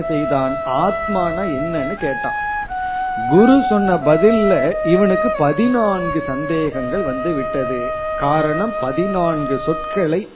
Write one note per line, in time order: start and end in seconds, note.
0.00 1.97 E5
1.97 2.65 G#5
2.67 4.01 F#5
4.01 4.68 E5
4.69 5.34 D#5
5.34 6.68 C#5
6.70 10.07 D#5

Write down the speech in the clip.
செய்தான் ஆத்மானா என்னன்னு கேட்டான். குரு சொன்ன பதில்ல இவனுக்கு பதினான்கு சந்தேகங்கள் வந்து விட்டது. காரணம் பதினான்கு சொற்களை